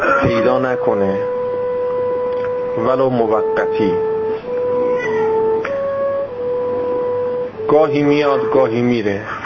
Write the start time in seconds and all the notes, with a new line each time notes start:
0.00 C#5
0.67 B4
3.15 A4
4.43 B4
5.02 A4
5.64 C#5
6.27 B4
7.55 A4